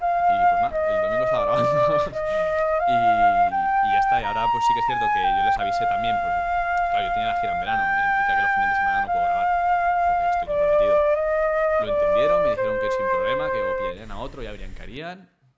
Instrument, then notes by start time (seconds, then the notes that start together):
flute
0.00 F5
0.70 D#5
1.38 D5
2.12 D#5
2.79 F5
3.50 G5
4.22 A#5
4.88 G#5
5.23 G5
5.58 F5
7.66 G5
9.06 F5
10.47 D5
11.15 D#5
11.86 D5
12.56 C5